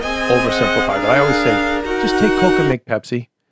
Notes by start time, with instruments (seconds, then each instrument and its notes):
0.00 cello C4, viola G#4, violin D#5 G#5
0.49 violin F#5
0.89 cello D4, violin A#4 F5
1.84 cello D#4, viola F#4, violin F#5